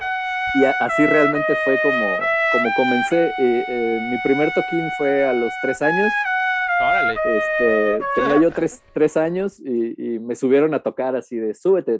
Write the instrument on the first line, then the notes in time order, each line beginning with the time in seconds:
trumpet
0.00 F#5
0.88 E5
1.34 D#5
2.20 E5
2.65 G5
3.10 F#5
5.81 G#5
6.24 F#5
6.68 F5
7.15 D#5
7.99 C#5